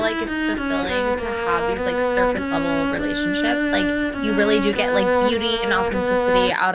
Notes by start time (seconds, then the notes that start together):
0.00 E4
0.28 D#4
0.58 C#4
0.88 B3
1.17 A#3
1.76 B3
2.37 C#4
2.97 D4
4.13 C#4
4.75 B3
5.32 A#3
5.92 B3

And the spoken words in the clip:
like it's fulfilling to have these like surface level relationships. Like you really do get like beauty and authenticity out